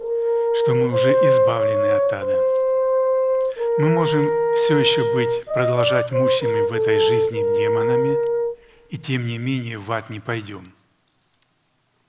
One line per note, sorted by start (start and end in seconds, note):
0.00 0.91 A#4
0.91 1.53 C5
1.53 2.15 C#5
2.18 3.56 C5
3.56 5.44 A#4
5.47 5.76 D#5
5.76 6.08 D5
6.11 6.41 C5
6.41 6.71 A#4
6.71 7.33 A4
7.33 8.58 A#4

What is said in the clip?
что мы уже избавлены от ада. Мы можем все еще быть, продолжать мучимыми в этой жизни демонами, и тем не менее в ад не пойдем.